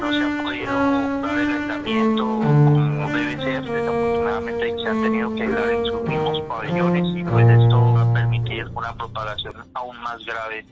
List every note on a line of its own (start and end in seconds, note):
0.00 0.61 D4
0.64 1.24 C#4
1.24 1.84 D4
1.85 2.43 A3
2.43 3.03 D3
3.06 3.36 D4
3.36 3.64 C4
3.64 4.85 A#3
4.85 5.46 A3
5.49 6.06 A#3
6.06 6.67 D#3
6.68 7.28 F3
7.28 8.50 A#2